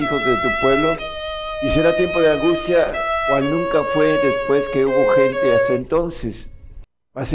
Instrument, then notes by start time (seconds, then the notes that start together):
violin
0.00 E5
0.98 D#5
2.93 E5
3.40 C#5
4.87 C5
5.32 C#5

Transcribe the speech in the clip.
hijos de tu pueblo, y será tiempo de angustia, cual nunca fue después que hubo gente hasta entonces. Mas